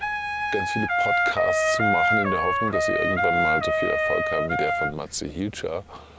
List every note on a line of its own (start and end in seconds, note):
0.00 0.88 G#5
0.88 1.33 F5
1.35 1.79 D#5
1.79 2.24 F5
2.24 2.69 C#5
2.71 3.16 D#5
3.16 3.60 F5
3.60 4.48 D#5
4.48 4.94 F5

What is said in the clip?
ganz viele Podcasts zu machen, in der Hoffnung, dass sie irgendwann mal so viel Erfolg haben wie der von Matze Hilscher